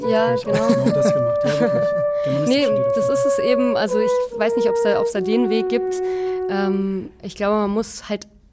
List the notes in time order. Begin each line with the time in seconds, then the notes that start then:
0.00 B4
0.45 C#5
0.89 D5
2.59 C#5
3.87 B4
4.31 A#4
5.14 F#4